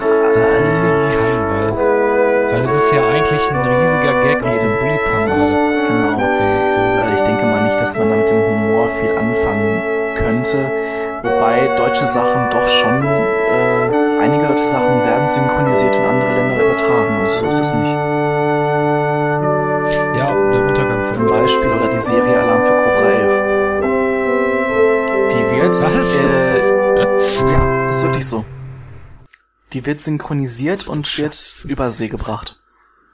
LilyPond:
<<
  \new Staff \with { instrumentName = "trumpet" } { \time 4/4 \tempo 4 = 68 a'2 b'4 cis''4 | d''4 e''4 fis''4 g''4 | fis''4 e''2.~ | e''8. fis''4 d''4 e''4 fis''16~ |
fis''4.~ fis''16 e''2 fis''16~ | fis''2 d''4 b'4 | c''4 d''2 e''4~ | e''4 d''2 c''4 | }
  \new Staff \with { instrumentName = "horn" } { \time 4/4 e'1 | b'4 a'2 g'4 | d''4 a'2.~ | a'8. cis''4 b'4 a'4~ a'16~ |
a'8. b'2 a'4~ a'16~ | a'2. g'4 | fis'8 e'8 d'4 g'2 | a'2 g'2 | }
  \new Staff \with { instrumentName = "trombone" } { \time 4/4 cis'2 b4 fis'4~ | fis'4 e'4 d'8 cis'8 d'4~ | d'4 cis'2.~ | cis'8. fis'2 e'4 d'16~ |
d'2~ d'8. cis'4 d'16~ | d'1 | c'4 b2 c'4~ | c'2 b4 e'4 | }
  \new Staff \with { instrumentName = "tuba" } { \time 4/4 a2 gis4 a4 | b4 cis'4 d'4 b4 | g4 a2.~ | a8. ais4 b4 cis'4 d'16~ |
d'8. b4 g4 a4 d16~ | d2 fis4 g4 | a4 b4 g4 c'8 b8 | a8 g8 f4 g4 c4 | }
>>